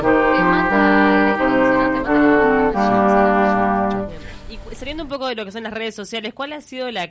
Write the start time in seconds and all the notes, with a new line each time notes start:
0.00 D#3 D#4 G4 C5
0.37 F3
0.69 G3 D4 A#4
1.34 C3 D#4 C5
2.04 D3 D4 F#4 A4
2.39 C4
2.71 G3 A#3 D4 G4